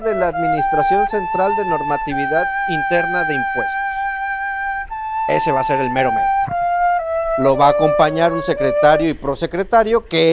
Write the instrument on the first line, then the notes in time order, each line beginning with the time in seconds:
flute
0.00 E5
0.32 F5
0.56 G5
1.09 A5
2.10 G5
4.89 A5
5.94 G5
6.48 F5
6.98 E5
7.53 D5
8.05 C#5
8.56 D5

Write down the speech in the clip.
de la Administración Central de Normatividad Interna de Impuestos. Ese va a ser el mero mero lo va a acompañar un secretario y prosecretario que